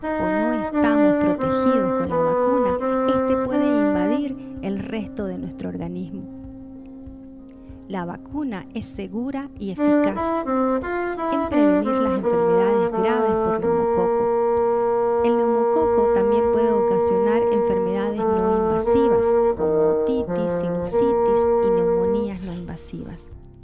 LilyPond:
\new Staff \with { instrumentName = "bassoon" } { \time 4/4 \tempo 4 = 86 dis'4 d'4 c'4 b4 | c'4 d'4 c'2~ | c'1~ | c'2 d'8 e'8 c'8 f'8 |
e'8 d'8 c'8 ais4 a4 ais8~ | ais1~ | ais2 a4 ais4 | dis4 f4 ais2 | }